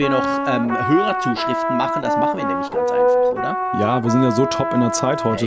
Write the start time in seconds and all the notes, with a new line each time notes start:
0.00 C#4
0.69 F#4
1.36 E4
2.03 D4
2.36 C#4
2.74 B3
3.36 F#4
4.06 E4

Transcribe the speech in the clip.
wir noch ähm, Hörerzuschriften machen. Das machen wir nämlich ganz einfach, oder? Ja, wir sind ja so top in der Zeit heute,